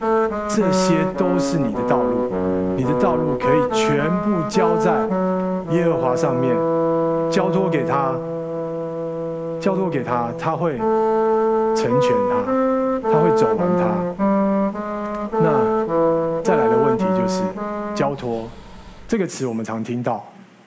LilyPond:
\new Staff \with { instrumentName = "bassoon" } { \time 4/4 \tempo 4 = 106 a8 gis8 fis4 cis4 b,4 | fis,4 b,4 b8 a8 gis4 | a4 fis4 e2~ | e1~ |
e2. a4~ | a4 b4 c'4 a4 | f4 g4 gis4 a4 | e4 a4 fis4 gis4 | }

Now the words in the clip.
这些都是你的道路。你的道路可以全部交在耶和华上面，交托给他，交托给他，他会成全他，他会走完他。那再来的问题就是交托这个词，我们常听到，